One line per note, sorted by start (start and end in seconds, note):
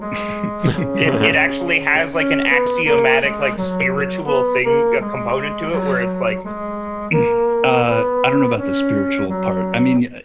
0.00 0.71 G#3
0.73 2.14 C#3
2.14 2.48 C#4
2.48 2.83 B3
2.85 3.20 A#3
3.23 3.56 G#3
3.56 4.24 F#3
4.24 4.60 B3
4.64 4.99 A#3
5.00 5.71 G#3
5.71 6.43 F#3
6.44 7.12 G#3
7.12 7.83 A#3
7.88 8.57 B3
8.57 9.28 C#4
9.28 10.00 F#3